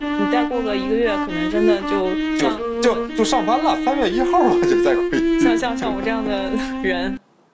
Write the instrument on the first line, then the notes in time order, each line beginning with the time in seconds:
viola
0.00 D4
0.50 C4
1.05 D4
1.29 D#4
1.53 F4
1.81 D4
2.03 D#4
2.58 A#3
3.09 D#4
4.09 F4
5.11 E4
5.64 C4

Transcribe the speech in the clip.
你再过个一个月，可能真的就就像就就上班了，三月一号了，就再过一像像像我这样的人，